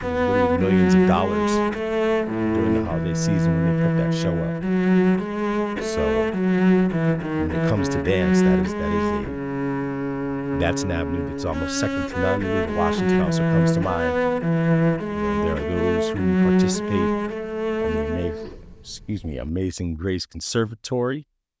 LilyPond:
\new Staff \with { instrumentName = "cello" } { \time 4/4 \tempo 4 = 104 b4 fis4 gis4 a4 | a,4 e2. | fis4 gis4 a4 fis4 | e8 dis8 e8 cis8 fis4 gis4 |
cis1 | cis'4 b8 a8 gis8 fis8 e4 | b4 e4 gis4 a4 | fis4 gis4 a2 | }